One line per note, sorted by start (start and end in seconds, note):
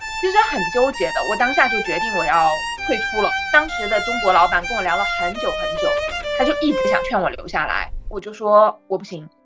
0.00 0.92 A5
0.93 1.39 A#5
1.39 1.85 G5
1.85 2.31 A5
2.32 2.77 A#5
2.77 3.68 G5
3.68 4.60 F5
4.63 4.86 G5
4.88 5.34 F5
5.34 5.77 D#5
5.77 5.98 D5
5.98 6.10 D#5
6.10 6.22 F5
6.22 6.69 D5
6.69 7.15 C5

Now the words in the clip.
其实很纠结的。我当下就决定我要退出了。当时的中国老板跟我聊了很久很久，他就一直想劝我留下来，我就说我不行。